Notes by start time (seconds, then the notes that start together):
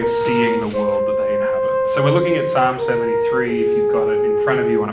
0.00 A#4
0.73 C5
2.77 A#4
3.47 G#4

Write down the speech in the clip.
of seeing the world that they inhabit. So we're looking at Psalm 73, if you've got it in front of you on a